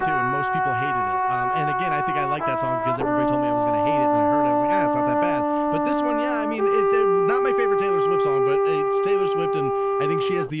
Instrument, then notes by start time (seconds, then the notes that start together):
trombone
0.00 F#4
2.39 E4
3.02 D4
6.57 G4